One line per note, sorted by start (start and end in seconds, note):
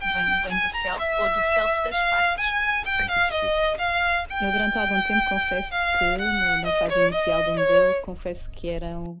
0.00 0.47 G5
0.49 0.73 G#5
0.73 0.97 A#5
0.99 1.90 E5
1.90 2.37 F5
2.37 2.84 G#5
2.85 3.08 G5
3.08 3.30 F5
3.30 3.77 D#5
3.78 4.25 F5
4.29 5.70 G5
5.70 6.18 F5
6.18 6.64 F#5
6.64 6.87 D#5
6.89 7.11 C#5
7.11 7.57 D#5
7.57 8.04 C#5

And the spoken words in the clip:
vem, vem do self ou do self das partes. Tem que existir. Eu durante algum tempo confesso que na fase inicial do modelo confesso que era um